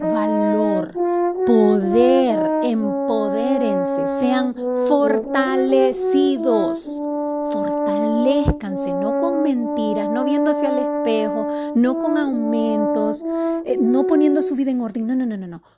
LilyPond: \new Staff \with { instrumentName = "horn" } { \time 4/4 \tempo 4 = 132 dis'2 f'4 fis'4 | f'4 dis'4 cis'2~ | cis'2 b4 a8 cis'8 | fis'8 g'8 fis'4 e'4 d'4~ |
d'2. cis'4~ | cis'4 d'2.~ | d'2 e'4 d'4~ | d'4 e'4 fis'2 | }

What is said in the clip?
valor, poder, empodérense, sean fortalecidos. Fortalezcanse, no con mentiras, no viéndose al espejo, no con aumentos, eh, no poniendo su vida en orden, no, no, no, no, no,